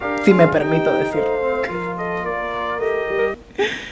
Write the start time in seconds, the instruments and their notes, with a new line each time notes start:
0.00 tuba D4, trombone G4, horn A#4, trumpet F5
0.28 trombone F4, horn G#4
0.57 tuba D#4, trombone D#4, horn G4, trumpet G5
1.11 tuba A3, horn C5, trumpet F5
1.41 trombone C4
1.67 tuba F3, trombone F4, horn A#4
1.97 horn A4, trumpet D#5
2.23 tuba A#3, horn A#4, trumpet D5
2.77 tuba A3, trombone G4, trumpet D#5
3.08 tuba G3